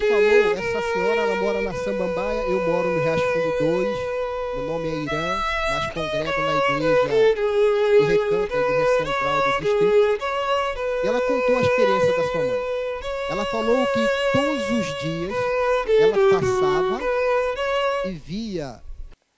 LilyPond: \new Staff \with { instrumentName = "violin" } { \time 4/4 \tempo 4 = 106 gis'4 ais'2 b'4~ | b'1~ | b'4 e''4. dis''8 cis''4 | b'8 a'8 gis'2 b'4 |
cis''4 gis'4 cis''4 b'4~ | b'2. cis''4~ | cis''2. b'4 | a'8 g'8 fis'4 b'4 cis''4 | }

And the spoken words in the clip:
falou, essa senhora, ela mora na Sambambaia, eu moro no Riacho Fundo 2, meu nome é Irã, mas congrego na igreja do Recanto, a igreja central do distrito. E ela contou a experiência da sua mãe. Ela falou que todos os dias ela passava e via